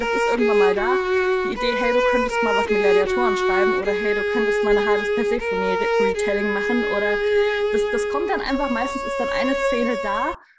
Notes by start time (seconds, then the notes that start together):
0.00 A#4
0.38 G#4
0.76 F#4
1.56 B4
2.29 A#4
2.67 G#4
3.06 F#4
3.84 G#4
5.39 A#4
6.14 G#4
8.46 C#5